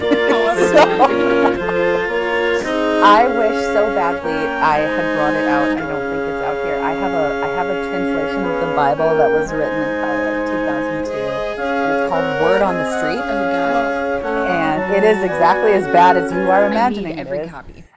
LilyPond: <<
  \new Staff \with { instrumentName = "clarinet" } { \time 4/4 \tempo 4 = 114 d''4 c''4 ais'4 c''4 | cis''4 dis''4 f''2 | g''4 gis''2 f''4~ | f''1~ |
f''4 g''4 gis''2~ | gis''4 dis''4 f''4 fis''4 | gis''8 fis''8 f''2 fis''4 | a''4 gis''4 fis''4 gis''4 | }
  \new Staff \with { instrumentName = "horn" } { \time 4/4 ais'4 a'4 f'4 a'4 | ais'4 gis'2. | ais'4 c''2 gis'4~ | gis'1~ |
gis'4 ais'4 c''2~ | c''2 cis''2 | dis''4 cis''2.~ | cis''4 d''4 a'4 b'4 | }
  \new Staff \with { instrumentName = "cello" } { \time 4/4 f'4. dis'8 cis'4 f'4~ | f'4 dis'4 cis'2~ | cis'4 dis'2 cis'4~ | cis'1~ |
cis'2 dis'2~ | dis'4 gis'2 ais'4 | gis'2. cis'4 | fis'2. f'4 | }
  \new Staff \with { instrumentName = "bassoon" } { \time 4/4 ais4 f4 ais,4 f4 | ais4 c'4 cis'2 | ais4 gis2 cis4~ | cis2. cis'4 |
b4 ais4 gis2~ | gis2 cis'4 c'8 ais8 | c'4 cis'2 a8 gis8 | fis4 b4 cis'2 | }
>>